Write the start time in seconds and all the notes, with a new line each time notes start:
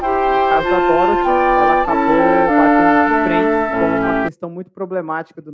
0.00 E4 G4 C5 G5
0.63 F4 A5
1.23 B3 D5 G5
1.83 C#4 E4 A4 A5
2.17 G5
2.46 D4 F5
3.08 A3 E5
3.68 A2 C#4
4.01 G4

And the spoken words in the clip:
No caso da Dorothy, ela acabou batendo de frente com uma questão muito problemática do